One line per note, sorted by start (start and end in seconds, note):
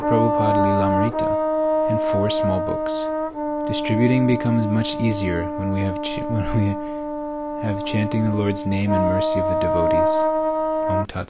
0.00 1.11 D4
1.11 3.32 D#4
3.32 8.86 D4
8.86 11.05 D#4